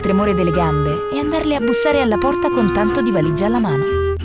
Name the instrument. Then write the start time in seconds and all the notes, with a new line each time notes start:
clarinet
0.00 G#4
1.58 A#4
2.09 F4
3.65 G4